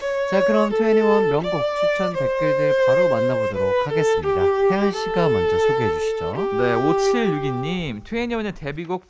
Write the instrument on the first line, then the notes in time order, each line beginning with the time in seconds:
violin
0.00 C#5
0.70 A4
1.43 D5
2.14 C5
3.53 B4
3.89 A4
4.23 G4
4.93 A4
6.35 G4